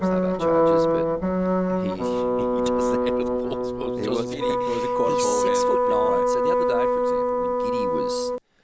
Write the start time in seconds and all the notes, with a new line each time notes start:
0.00 F#3
0.37 E3
1.21 F#3
1.97 B2
4.38 B3